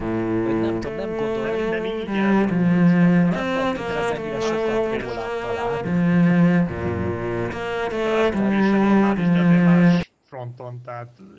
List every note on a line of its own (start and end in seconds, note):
0.00 0.82 A2
0.84 2.06 A3
2.06 2.48 G3
2.50 3.33 F3
3.34 3.76 C4
3.76 4.16 A#3
4.16 5.00 A3
5.01 5.84 A#3
5.84 6.67 F3
6.68 7.51 A#2
7.52 7.91 A#3
7.91 8.33 A3
8.33 9.16 G3
9.17 10.00 F3